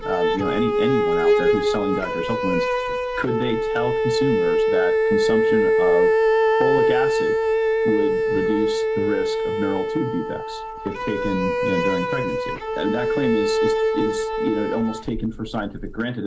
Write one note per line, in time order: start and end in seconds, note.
0.00 0.39 A4
0.39 2.02 G#4
2.03 3.25 B4
3.25 10.94 A4
10.94 12.56 B4
12.59 15.03 A4